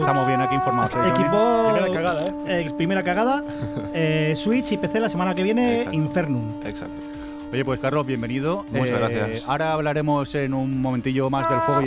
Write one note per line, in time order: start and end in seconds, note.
0.00 0.91 F#4
0.92 1.83 E4
1.83 11.37 D4
11.37 11.83 E4